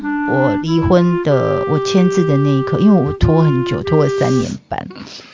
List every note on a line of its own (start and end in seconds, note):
0.00 0.64 D4
0.64 0.93 E4
0.93 1.25 F4
1.28 3.19 G4
3.19 3.82 F4
3.82 4.45 G4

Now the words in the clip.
我离婚的，我签字的那一刻，因为我拖很久，拖了三年半。